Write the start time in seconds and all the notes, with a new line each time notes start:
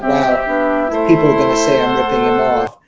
0.00 C4 G4 E5
0.46 B3 D4
0.87 A3 E4 C5
1.79 A4 F#5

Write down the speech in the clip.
wow, people are going to say I'm ripping him off.